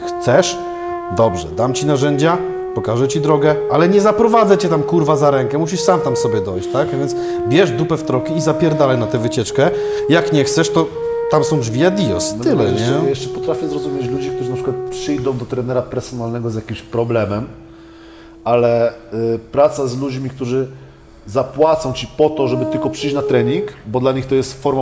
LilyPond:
\new Staff \with { instrumentName = "horn" } { \time 4/4 \tempo 4 = 81 f'2 fis'2 | gis'2.~ gis'8. ais'16~ | ais'8. f'2 dis'4~ dis'16~ | dis'8. gis'2 ais'4 dis'16~ |
dis'8. f'4 fis'2~ fis'16~ | fis'8. e'2.~ e'16~ | e'1~ | e'2 dis'4 gis'4 | }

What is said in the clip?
Chcesz? Dobrze, dam Ci narzędzia, pokażę Ci drogę, ale nie zaprowadzę Cię tam kurwa za rękę, musisz sam tam sobie dojść, tak? Więc bierz dupę w troki i zapierdalaj na tę wycieczkę. Jak nie chcesz, to tam są drzwi adios. No Tyle, jeszcze, nie? jeszcze potrafię zrozumieć ludzi, którzy na przykład przyjdą do trenera personalnego z jakimś problemem, ale y, praca z ludźmi, którzy zapłacą ci po to, żeby tylko przyjść na trening, bo dla nich to jest forma